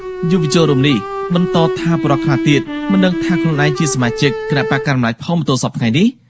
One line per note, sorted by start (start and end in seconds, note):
0.00 0.88 F#4
0.88 1.32 G4
1.33 1.77 F#4
1.77 2.65 E4
2.66 3.10 D4
3.11 3.53 E4
3.53 3.74 F#4
3.74 3.96 G4
4.00 4.86 A4